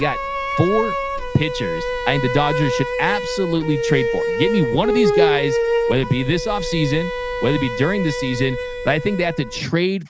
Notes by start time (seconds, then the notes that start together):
0.00 C#5
1.18 B4
3.61 A#4
4.81 G#4
5.37 A#4
6.01 B4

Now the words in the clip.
got four pitchers I think the Dodgers should absolutely trade for. Give me one of these guys, whether it be this offseason, whether it be during the season, but I think they have to trade